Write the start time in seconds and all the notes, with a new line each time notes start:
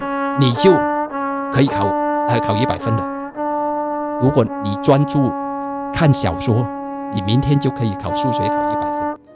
0.00 C#4
0.55 D4
1.09 C#4
1.70 D4
2.78 C#4
3.34 D4
4.45 C#4
8.06 D4